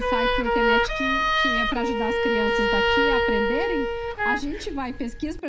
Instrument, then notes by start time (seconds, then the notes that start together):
oboe
0.00 B4
0.44 A#4
0.88 D#5
1.75 A#4
4.17 G#4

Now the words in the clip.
sites na internet que, que é para ajudar as crianças daqui a aprenderem. A gente vai pesquisa para